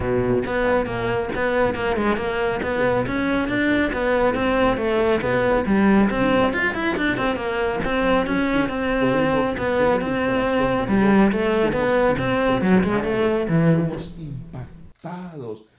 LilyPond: \new Staff \with { instrumentName = "cello" } { \time 4/4 \tempo 4 = 138 b,4 b4 ais4 b4 | ais8 gis8 ais4 b4 cis'4 | d'4 b4 c'4 a4 | b4 g4 c'4 f'8 e'8 |
d'8 c'8 ais4 c'4 cis'4 | c'2 b4 c'4~ | c'4 g4 a4 b4 | c'4 fis8 gis8 a4 e4 | }